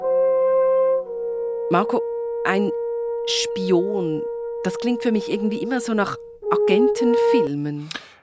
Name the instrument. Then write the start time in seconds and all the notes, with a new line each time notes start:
horn
0.00 C5
1.06 A#4
6.42 G#4
6.95 A#4